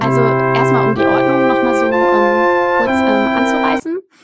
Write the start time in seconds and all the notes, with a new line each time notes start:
0.00 C3 E4 G4 C5
0.95 E4 G4 C5 G5
1.90 F4 A5
2.84 C4 E4 G5
3.34 A#4